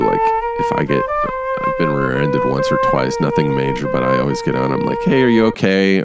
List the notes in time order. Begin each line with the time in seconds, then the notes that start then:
0.00 A4
0.41 A#4
0.88 C5
1.07 D5
1.26 C5
2.12 B4
2.57 C5
2.95 A#4
3.83 C5
4.28 A#4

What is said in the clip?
Like, if I get, I've been rear ended once or twice, nothing major, but I always get out. I'm like, hey, are you okay?